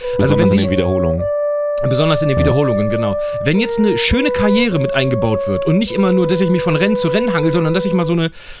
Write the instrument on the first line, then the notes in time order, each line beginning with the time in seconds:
horn
0.00 B4
0.60 C#5
1.18 D5
3.53 A#4
4.09 B4
4.68 C#5
5.87 B4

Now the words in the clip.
Also Besonders wenn in die, den Wiederholungen. Besonders in den Wiederholungen, genau. Wenn jetzt eine schöne Karriere mit eingebaut wird und nicht immer nur, dass ich mich von Rennen zu Rennen hangel, sondern dass ich mal so eine